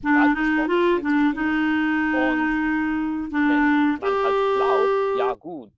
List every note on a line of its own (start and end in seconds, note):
0.03 0.34 D4
0.34 0.67 D#4
0.67 1.01 F4
1.01 1.33 D4
1.33 3.31 D#4
3.31 3.97 D4
4.01 5.35 G4